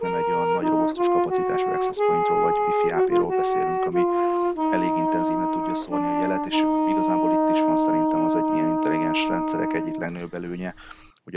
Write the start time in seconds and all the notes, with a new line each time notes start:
0.00 A#4
0.60 D#4
0.95 F4
1.27 F#4
1.96 G#4
2.91 F#4
3.07 F4
3.26 F#4
3.90 F4
4.53 D#4
5.87 D4
6.48 D#4